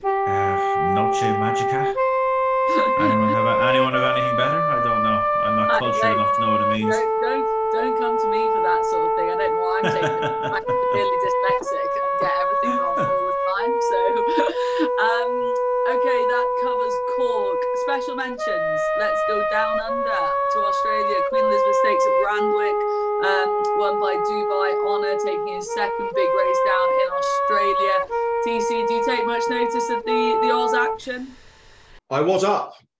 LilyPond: \new Staff \with { instrumentName = "saxophone" } { \time 4/4 \tempo 4 = 62 g'2 c''2 | d''2 cis''4 a'4~ | a'2. b'4 | cis''2 ais'4 b'4~ |
b'2. dis''4~ | dis''8 cis''4. c''4 gis'4~ | gis'2~ gis'8 ais'8 c''4 | cis''4 ais'2 a'4 | }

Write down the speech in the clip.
Uh, Noche Magica. Anyone have anyone have anything better? I don't know. I'm not cultured enough to know what it means. Don't, don't don't come to me for that sort of thing. I don't know why I'm taking I'm really dyslexic and get everything wrong all the time. So, um, Okay, that covers Cork. Special mentions. Let's go down under to Australia. Queen Elizabeth Stakes at Randwick, um, won by Dubai Honor, taking his second big race down in Australia. TC, do you take much notice of the the Oz action? I was up